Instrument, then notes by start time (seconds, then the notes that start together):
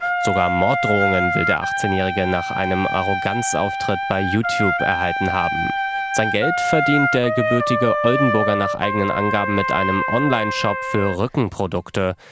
trumpet
0.00 F5
1.61 G5
4.42 F5
4.78 G5
6.40 F5
7.22 D#5
7.59 D5
8.81 C5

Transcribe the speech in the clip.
Sogar Morddrohungen will der 18-Jährige nach einem Arroganzauftritt bei YouTube erhalten haben. Sein Geld verdient der gebürtige Oldenburger nach eigenen Angaben mit einem Online-Shop für Rückenprodukte